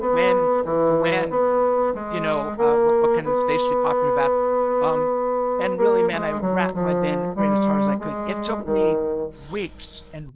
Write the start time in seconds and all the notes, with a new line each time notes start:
0.00 B3
0.64 E3
1.29 B3
1.94 G#3
2.56 A#3
3.24 B3
5.77 A#3
6.11 G#3
6.41 F#3
6.73 F3
7.35 G3
7.98 G#3
8.65 D#3